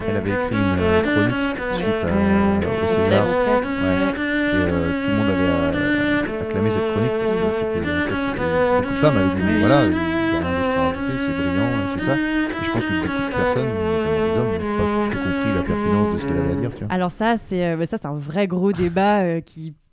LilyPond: \new Staff \with { instrumentName = "cello" } { \time 4/4 \tempo 4 = 115 a8 b8 cis'8 a8 d'8 cis'8 b8 a8 | g4 a4 b4 cis'4 | d'4 cis'2 d'4 | a2. d'8 cis'8 |
b4 cis'4 dis'4 e'4 | c'4 cis'2 dis'4 | e'8 dis'8 cis'8 b8 a2 | gis4 cis'4 gis4 cis4 | }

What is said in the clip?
Elle avait écrit une chronique Ouais. suite à, au On se lève, César. on se casse. Ouais. Et euh, tout le monde avait euh, acclamé cette chronique parce que Mhm. c'était en fait. et beaucoup de femmes avaient dit Oui, Mais oui. voilà, il n'y a rien d'autre à rajouter, c'est brillant, et c'est Mm. ça. Et je pense que beaucoup de personnes, notamment des hommes, n'ont pas du tout compris la pertinence de ce qu'elle avait à dire. Tu vois. Alors ça, c'est euh, bah, ça, c'est un vrai gros débat euh, qui